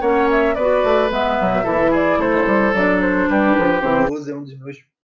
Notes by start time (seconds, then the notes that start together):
0.00 A#3 C#4 C#5 F#5
0.30 E5
0.54 B3 F#4 B4 D5
0.83 A3
1.09 G#3 B3 E5
1.40 F#3
1.63 E3 E4 A4
1.90 G#4 D5
2.17 A3 A4 C5
2.46 G3
2.73 F#3 D4 D5
3.01 C5
3.28 G3 G4 B4
3.57 F3
3.80 E3 C4 C5